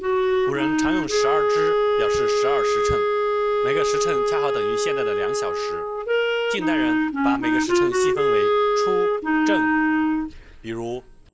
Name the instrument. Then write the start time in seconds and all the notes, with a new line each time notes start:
clarinet
0.00 F#4
0.53 D#4
1.08 G#4
6.06 A#4
6.58 D#4
7.12 C#4
7.39 D#4
7.67 F4
7.89 F#4
8.14 G#4
9.22 D#4